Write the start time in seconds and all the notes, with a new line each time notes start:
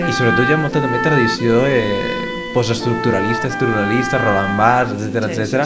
0.00 G4
0.72 A4
1.38 B4
2.79 A4
3.48 G4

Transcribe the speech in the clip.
i sobretot hi ha molta també tradició eh, postestructuralista, estructuralista, Roland Barthes, etc Sí, etc.